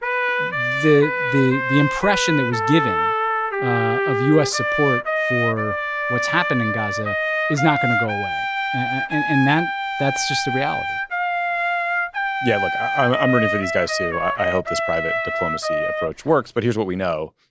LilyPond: \new Staff \with { instrumentName = "trumpet" } { \time 4/4 \tempo 4 = 119 b'4 d''4 b'4 c''4 | b'4 a'2 g'4~ | g'4 d''4 dis''4 d''4~ | d''2 dis''4 f''4 |
g''2 gis''4 g''4~ | g''2 f''2 | g''2 dis''4 e''8 dis''8 | cis''8 dis''8 e''2 dis''4 | }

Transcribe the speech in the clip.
the the the impression that was given uh, of U.S. support for what's happened in Gaza is not going to go away, and, and and that that's just the reality. Yeah, look, I, am rooting for these guys too. I, I, hope this private diplomacy approach works. But here's what we know: